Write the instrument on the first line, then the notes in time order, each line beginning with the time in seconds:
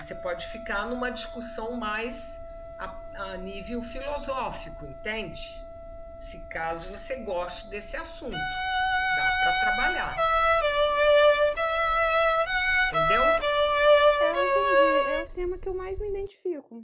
violin
0.00 E5
8.32 F#5
10.17 E5
10.61 D5
11.56 E5
12.45 F#5
12.93 E5
13.41 D5
14.34 C#5